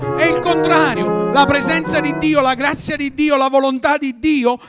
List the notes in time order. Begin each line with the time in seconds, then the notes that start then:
0.00 C#3 C#4 F4 G#4
0.22 B3
0.44 D#3 A#3 D#4 F#4
0.92 F3 G#3 C#4 G#4
1.37 F#3 A#4
1.60 F3
1.82 D#3 F#3 F#4 B4
2.07 E4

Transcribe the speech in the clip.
È il contrario, la presenza di Dio, la grazia di Dio, la volontà di Dio